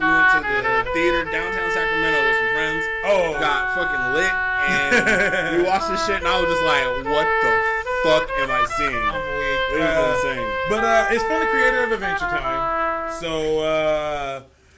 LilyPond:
\new Staff \with { instrumentName = "oboe" } { \time 4/4 \tempo 4 = 145 fis'4 gis'8 a'8 b'4 a'4~ | a'1 | fis'1~ | fis'2 e'4 b'4~ |
b'4 a'2 b'4 | c''8 d''8 e''8 d''8 c''2 | b'4 c''4 g'4 a'4~ | a'4 g'8 f'8 e'2 | }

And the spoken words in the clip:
We went to the Yeah. theater downtown Sacramento with some friends Oh. got fucking lit and we watched this shit and I was just like, what the fuck am I seeing? I'm weak. it was Uh, insane. But uh, it's from the creator of Adventure Time. So uh,